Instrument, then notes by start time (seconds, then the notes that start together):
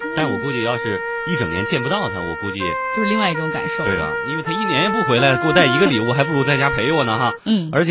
trumpet
0.00 A#4
2.59 C5
3.33 A#4
4.45 A4
5.16 F4
5.91 A#4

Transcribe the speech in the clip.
但是我估计要是一整年见不到他，我估计就是另外一种感受。对吧？因为他一年也不回来，给我带一个礼物， 还不如在家陪我呢哈。嗯，而且。